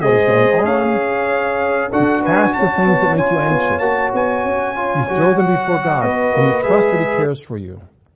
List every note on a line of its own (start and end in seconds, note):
0.00 0.63 G#3
0.00 1.90 G#4
0.00 0.65 C5
0.00 0.63 D#5
0.63 1.90 C#4
0.63 1.89 C#5
0.63 1.91 F5
1.89 2.55 D4
1.89 3.18 F#4
1.89 2.21 A4
1.89 2.23 F#5
2.21 2.52 B4
2.21 2.53 G#5
2.53 2.85 C#4
2.53 6.03 C#5
2.53 3.16 A5
2.85 3.15 B3
3.15 3.46 C#4
3.15 3.81 F4
3.15 3.79 G#5
3.49 3.79 B3
3.79 4.11 A#3
3.79 4.75 F#4
3.79 4.10 A5
4.13 4.44 B3
4.13 5.38 G#5
4.44 5.07 C#4
4.75 5.07 F4
5.08 6.02 F#3
5.08 6.62 F#4
5.38 6.01 F#5
6.01 6.32 B3
6.01 7.26 B4
6.01 6.63 D#5
6.32 6.64 A#3
6.62 7.26 G#3
6.62 7.26 G#4
6.62 7.26 E5